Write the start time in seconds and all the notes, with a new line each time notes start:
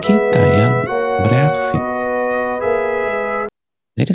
0.00 G#3 B3 B4 E5
0.86 A#3 F#4 C#5 F#5
1.73 B3 B4 D#5
2.59 A#3 G#4 E5
3.05 G#3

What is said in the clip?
kita yang bereaksi. Jadi